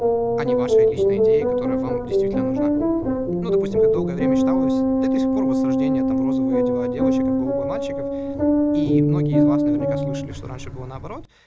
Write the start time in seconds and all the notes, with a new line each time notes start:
0.00 A#3
0.45 B3
0.68 A3
0.97 G3
1.16 A3
1.40 B3
1.63 C4
1.87 B3
2.10 G3
2.33 C4
2.56 D4
2.79 E4
3.05 C4
3.26 F3
3.47 G3
3.73 A3
3.95 F3
4.19 C4
6.51 B3
6.98 C4
7.44 C#4
8.38 D4
8.86 D3
9.31 D4
9.79 C#4